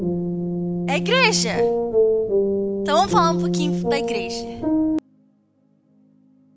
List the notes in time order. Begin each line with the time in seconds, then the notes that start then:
0.00 F3
1.54 A#3
1.91 A3
2.28 G3
3.09 F3
3.84 A#3
4.62 D#4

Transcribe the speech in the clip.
É igreja. Então vamos falar um pouquinho da igreja.